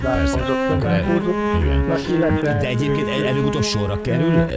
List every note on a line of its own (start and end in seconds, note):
0.01 0.39 C#4
0.39 0.79 C4
0.84 1.02 F3
1.02 1.20 G3
1.20 1.61 G#3
1.63 2.04 C#3
2.06 2.43 D#3
2.43 4.07 G#3
4.09 4.49 E3